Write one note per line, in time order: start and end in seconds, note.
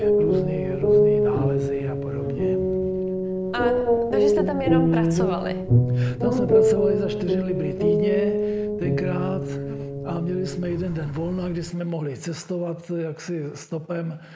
0.00 0.26 G#3
0.28 0.80 F#3
0.81 1.34 G#3
1.35 2.38 C#3
2.38 3.56 F#3
3.59 3.85 B3
3.85 4.11 A#3
4.11 4.36 G#3
4.36 4.63 F#3
4.66 5.15 E3
5.15 5.68 F#3
5.69 6.20 B2
6.20 6.47 B3
6.49 6.74 A3
6.74 7.26 G#3
7.26 7.78 F#3
7.78 8.83 G#3
8.83 10.67 C#3